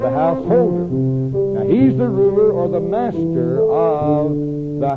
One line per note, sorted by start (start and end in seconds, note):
0.00 0.42 C4
0.45 0.89 F3
0.89 1.33 C3
1.33 1.77 G3
1.79 2.23 C3
2.23 3.12 G3
3.13 3.54 E3
3.54 3.99 A3
4.01 4.89 D3